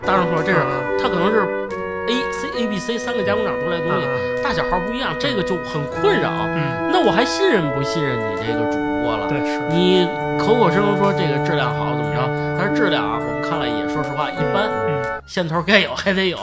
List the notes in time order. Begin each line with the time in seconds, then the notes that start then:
0.01 B3 D4 F#4 B4
0.83 G3 B4
1.68 F#3 F#4 A#4 C#5
2.51 B3 B4 D#5
5.90 E3 E4 G#5
6.77 E4
7.58 C#4 A4 E5
8.44 D4 F#5
10.12 D3
12.67 D4
13.11 E5
13.52 F#5
13.96 C#4
14.33 B3 A4 C#5
14.77 A3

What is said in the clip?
大众说，这是啊。它可能是 A C A B C 三个加工厂出来的东西，大小号不一样，这个就很困扰。嗯，那我还信任不信任你这个主播了？对是。你口口声声说这个质量好，怎么着嗯？但是质量啊，我们看了也说实话一般，嗯线头该有还得有。